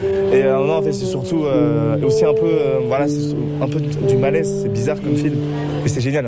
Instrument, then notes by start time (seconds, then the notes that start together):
tuba
0.00 G3
0.99 F#3
1.50 D3
2.00 A3
2.96 D3
4.01 G3
5.01 D3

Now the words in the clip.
Et un moment, en fait, c'est surtout euh, aussi un peu, euh, voilà, un peu du malaise. C'est bizarre comme film, et c'est génial.